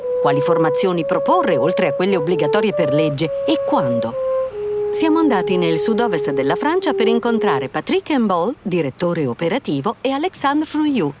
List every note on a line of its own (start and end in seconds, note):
0.00 0.90 B4
0.92 2.05 C#5
2.05 2.28 B4
2.28 2.70 A4
2.70 3.15 D5
3.19 4.09 C#5
4.10 4.51 C5
4.51 6.76 G#4
6.78 7.23 G4
7.24 7.69 G#4